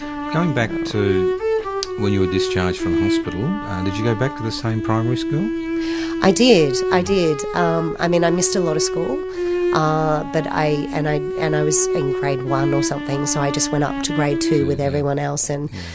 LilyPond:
\new Staff \with { instrumentName = "viola" } { \time 4/4 \tempo 4 = 130 d'4. e'8 fis'4 a'8 g'8 | fis'2 e'4 d'4~ | d'2 e'2~ | e'2~ e'16 fis'4 gis'8.~ |
gis'4~ gis'16 fis'2~ fis'8.~ | fis'16 f'4 cis'2~ cis'8. | fis'2. e'4 | d'2 cis'8 d'8 e'4 | }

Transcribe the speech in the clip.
Going back to when you were discharged from hospital, uh, did you go back to the same primary school? I did. I did. Um, I mean, I missed a lot of school, uh, but I and I and I was in grade one or something, so I just went up to grade two with everyone else, and